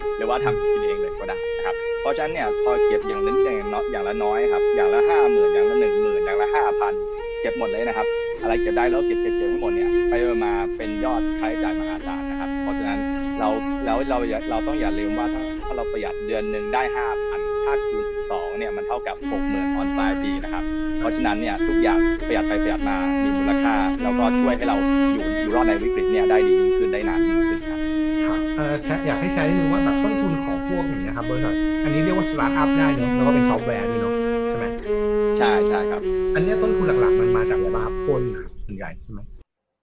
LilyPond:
\new Staff \with { instrumentName = "viola" } { \time 4/4 \tempo 4 = 50 gis'4 ais'4 gis'8 g'8 gis'4~ | gis'2 ais'4 f'4~ | f'4 dis'4 cis'2 | dis'4 gis'2. |
cis'4 dis'4 e'8 dis'8 cis'4 | b8 cis'8 dis'16 e'16 fis'4 e'8 dis'4 | cis'2 dis'4 cis'8 b8 | ais4 gis4 fis2 | }